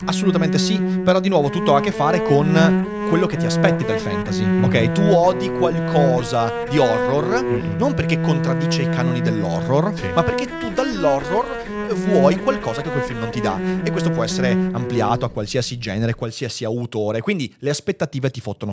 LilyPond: \new Staff \with { instrumentName = "cello" } { \time 4/4 \tempo 4 = 126 fis2. gis4 | a4 fis4 gis4 e4 | a8 gis8 fis4 e4 b,4 | e4 ais4 b4 b,4 |
e1~ | e4 b4 e'8 dis'8 cis'8 b8 | ais8 gis8 fis4 gis8 ais8 b8 ais8 | gis8 fis8 e4 fis4 b,4 | }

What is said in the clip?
Assolutamente sì, però di nuovo tutto ha a che fare con quello che ti aspetti dal fantasy, ok? Mhm. Tu odi qualcosa di horror, Mm-mm. non perché contraddice i canoni dell'horror, Sì. ma perché tu dall'horror eh, vuoi qualcosa che quel film non ti dà. E questo può essere ampliato a qualsiasi genere, qualsiasi autore, quindi le aspettative ti fottono